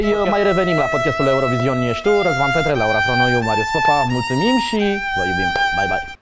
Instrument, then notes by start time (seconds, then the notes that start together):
violin
0.02 E5
2.04 F5
2.75 G5
3.42 A5
4.09 A#5
4.79 G5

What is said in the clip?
uh, podcast. mai revenim la podcastul Eurovision Ești tu, Răzvan Petre, Laura Fronoiu, Marius Popa, mulțumim și vă iubim. Bye bye!